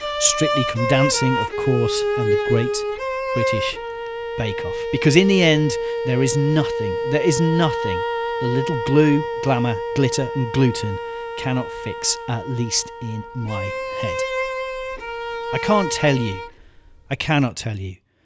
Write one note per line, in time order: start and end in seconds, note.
0.00 0.75 D5
0.75 1.12 C5
1.12 1.50 A#4
1.50 2.98 G#4
2.98 3.73 C5
3.74 13.48 A#4
13.48 14.98 C5
14.99 16.49 A#4